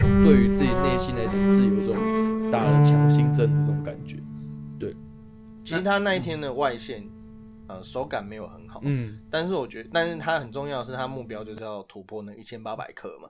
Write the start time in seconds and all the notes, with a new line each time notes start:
0.01 G3
0.63 F#3
1.30 G3
1.96 A3
2.63 D3
3.92 A3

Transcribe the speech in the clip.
对于自己内心来讲是有一种打了强心针的这种感觉。对其实他那一天的外线，呃，手感没有很好，嗯但是我觉得，但是他很重要的是，他目标就是要突破那一千八百克嘛。